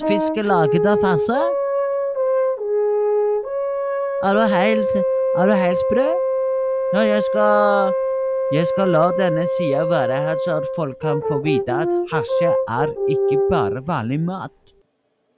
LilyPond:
\new Staff \with { instrumentName = "horn" } { \time 4/4 \tempo 4 = 139 dis'4 gis'2 cis''4~ | cis''4 c''4 gis'2 | cis''2 c''2~ | c''1~ |
c''1~ | c''1~ | c''4. ais'8 a'8 g'8 f'4 | ais'8 c''4 ais'8 g'2 | }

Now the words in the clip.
fisk er laget av farse? Er du helt Er du helt sprø? Ja, jeg skal Jeg skal la denne sida være her, så at folk kan få vite at hasje er ikke bare vanlig mat.